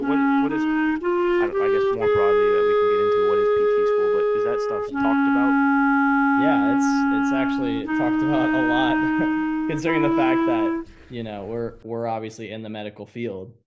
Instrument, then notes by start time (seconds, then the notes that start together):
clarinet
0.00 C#4
0.47 D#4
1.01 F4
1.51 G4
1.98 G#4
4.90 C#4
7.84 D#4
9.84 E4